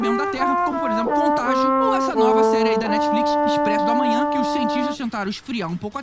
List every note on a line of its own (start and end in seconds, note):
0.00 0.35 G4
0.38 0.71 F4
0.71 1.06 E4
1.07 1.43 D4
1.45 2.12 C4
2.12 2.83 A3
2.87 4.98 D4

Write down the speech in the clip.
mesmo da Terra, como por exemplo Contágio, ou essa nova série aí da Netflix, Expresso do Amanhã, que os cientistas tentaram esfriar um pouco a